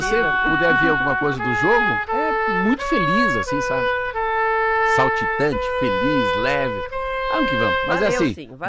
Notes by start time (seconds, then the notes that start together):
0.00 F#4
1.38 G#4
2.07 A4
2.78 C#5
3.46 B4
4.14 A4
5.51 B4
6.91 C5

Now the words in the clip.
Se você puder ver alguma coisa do jogo, é muito feliz, assim, sabe? Saltitante, feliz, leve. Vamos que vamos. Mas é Valeu, assim, sim, valeu.